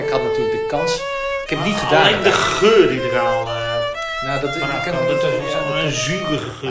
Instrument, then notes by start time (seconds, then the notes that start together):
violin
0.01 A4
0.74 B4
0.97 C#5
1.46 D#5
1.97 E5
2.96 C5
3.46 D5
3.94 E5
4.44 F5
4.91 C5
5.40 C#5
5.93 D#5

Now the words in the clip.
Ik had natuurlijk de kans. Ik heb niet gedaan. Alleen de geur die er al eh nou, dat, ik kan niet- is ja, zo'n dat- een zurige geur.